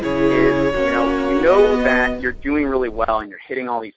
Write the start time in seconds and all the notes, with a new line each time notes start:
0.00 C#3 E4 G#4 C#5
0.72 A#3 C#4 F#4
1.45 B3 D#5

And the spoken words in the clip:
is you know you know that you're doing really well and you're hitting all these